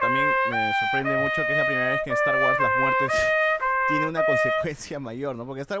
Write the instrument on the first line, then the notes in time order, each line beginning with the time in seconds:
trumpet
0.00 C5
0.51 G5
1.04 D#5
2.09 D5
2.59 C5
3.08 D#5
3.60 C5
4.16 D#5